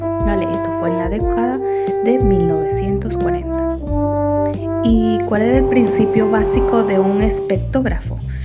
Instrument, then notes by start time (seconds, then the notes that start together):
horn
0.00 E4
1.16 F4
1.50 G4
3.06 F4
3.40 E4
3.80 D4
4.56 E4
4.92 F4
5.32 G4